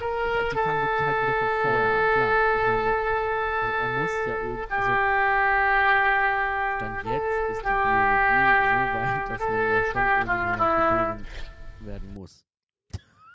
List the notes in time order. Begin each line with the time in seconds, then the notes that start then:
0.00 A#4
0.54 A4
4.70 G4
7.04 A4
7.63 G4
9.39 A4
9.94 G4
10.26 F4
10.58 E4